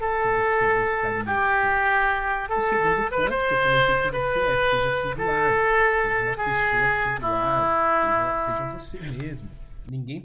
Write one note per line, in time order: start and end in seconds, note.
0.00 1.23 A4
1.26 2.48 G4
2.48 3.10 A4
3.11 3.30 B4
3.30 4.12 C5
4.12 5.15 B4
5.18 6.37 A4
6.37 7.19 G#4
7.21 8.86 E4